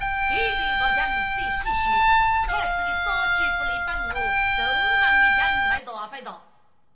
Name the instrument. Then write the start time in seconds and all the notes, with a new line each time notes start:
oboe
0.00 G5
1.65 A5
2.48 F5
4.14 G5